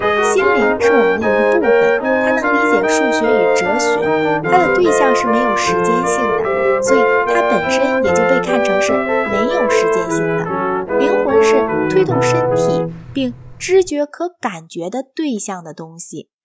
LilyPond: <<
  \new Staff \with { instrumentName = "trumpet" } { \time 4/4 \tempo 4 = 149 dis''4 f''4 g''4 gis''4 | g''4 gis''4 f''4 g''4 | f''2 g''4 f''4 | dis''4 d''4 c''4 d''4 |
e''4 f''4 g''2 | f''4 g''4 e''4. d''8 | c''4 b'4 a'4 b'4 | cis''4 b'4 a'4 gis'4 | }
  \new Staff \with { instrumentName = "horn" } { \time 4/4 b'8 ais'8 gis'4 ais'4 c''4 | cis''4 c''4 ais'2 | c''4 ais'2 a'8 b'8 | c''4 ais'4 a'4 ais'4 |
c''2 d''4 c''4~ | c''4 d''4. c''8 b'4~ | b'8 a'8 gis'4 fis'4 e'8 d'8 | cis'8 e'8 fis'4 e'8 dis'8 e'4 | }
  \new Staff \with { instrumentName = "trombone" } { \time 4/4 gis'8 fis'8 f'8 dis'8 cis'4 dis'4 | ais'4 dis'4 f'4 dis'4~ | dis'4 d'4 dis'8 d'8 c'4 | f'1 |
g'4 f'2 e'4 | a'4 g'4. a'8 e'4~ | e'2 cis'4 b4 | a4. fis8 b2 | }
  \new Staff \with { instrumentName = "tuba" } { \time 4/4 gis4 cis'8 c'8 ais4 gis4 | ais4 c'4 d'4 dis'4 | a4 ais4 dis4 f8 g8 | a4 ais4 f4 ais8 a8 |
g16 ais16 g8 a4 ais4 c'4 | f4 b4 c'4 gis4 | a4 e4 fis4 gis4 | a4 dis4 b,4 e4 | }
>>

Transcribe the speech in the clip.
心灵是我们的一部分，它能理解数学与哲学，它的对象是没有时间性的，所以它本身也就被看成是没有时间性的。灵魂是推动身体并知觉可感觉的对象的东西，